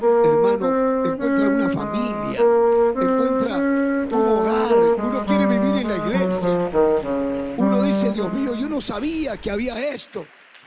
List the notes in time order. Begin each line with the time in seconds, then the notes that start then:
0.00 A#3
0.60 C4
1.17 C#4
1.77 G#3
2.36 A#3
2.94 C4
3.48 C#4
4.10 A3
4.67 A#3
4.96 G#3
5.26 G3
5.81 G#3
6.12 F#3
6.40 F3
6.72 D#3
7.01 C#3
7.58 G3
8.15 G#3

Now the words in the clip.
hermano, encuentra una familia, encuentra un hogar, uno quiere vivir en la iglesia. Uno dice, Dios mío, yo no sabía que había esto.